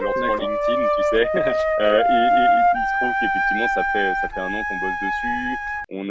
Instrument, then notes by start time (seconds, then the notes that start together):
flute
0.00 C5
0.40 D5
1.20 D#5
1.98 F5
2.73 G5
4.31 G#5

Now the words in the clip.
lancements LinkedIn, tu sais. euh, et, il se trouve qu'effectivement, ça fait, ça fait un an qu'on bosse dessus. On